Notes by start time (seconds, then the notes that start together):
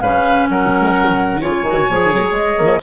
0.00 C#3 C#4 B4 F5
0.49 F#3 A#4 F#5
1.41 C#3 F4 C#5 G#5
1.62 D#3 F#4
1.89 F3 G#4
2.12 F#3
2.31 G#3 D#5
2.57 A#3